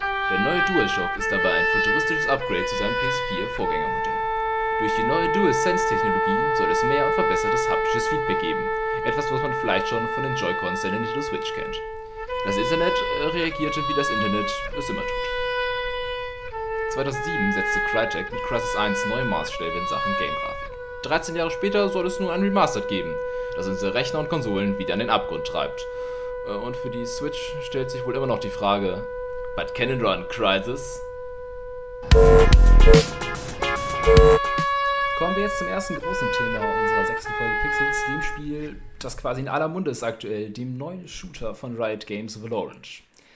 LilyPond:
\new Staff \with { instrumentName = "oboe" } { \time 4/4 \tempo 4 = 50 g'4 a'4 b'4 a'4~ | a'1~ | a'2~ a'16 b'4 cis''8.~ | cis''16 b'4. a'8 gis'4 b'8.~ |
b'16 cis''4 b'2~ b'8.~ | b'1~ | b'1 | cis''2 b'8 a'8 gis'4 | }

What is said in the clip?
Der neue DualShock ist dabei ein futuristisches Upgrade zu seinem PS4-Vorgängermodell. Durch die neue DualSense-Technologie soll es mehr und verbessertes haptisches Feedback geben. Etwas, was man vielleicht schon von den Joy-Cons der Nintendo Switch kennt. Das Internet äh, reagierte, wie das Internet es immer tut. 2007 setzte Crytek mit Crysis 1 neue Maßstäbe in Sachen Game-Grafik. 13 Jahre später soll es nun ein Remastered geben, das unsere Rechner und Konsolen wieder an den Abgrund treibt. Äh, Und für die Switch stellt sich wohl immer noch die Frage, but can it run Crysis? Kommen wir jetzt zum ersten großen Thema unserer sechsten Folge Pixels, dem Spiel, das quasi in aller Munde ist aktuell, dem neuen Shooter von Riot Games Valorant.